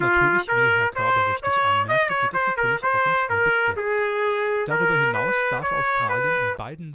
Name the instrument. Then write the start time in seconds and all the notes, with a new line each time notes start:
trumpet
0.00 F4
0.48 A#4
0.95 C5
1.42 C#5
1.87 D#5
2.08 C#5
2.33 C5
2.56 A#4
2.82 C5
3.29 A#4
3.76 G#4
4.69 A#4
5.13 B4
5.62 C#5
6.08 B4